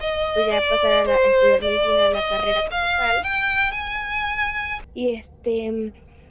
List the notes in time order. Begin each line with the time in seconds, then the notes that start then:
0.00 D#5
0.51 D5
1.05 C5
1.61 D5
2.13 D#5
2.71 F5
3.23 G5
3.71 G#5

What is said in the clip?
pues ya pasar a, estudiar medicina, la carrera como tal. Y este,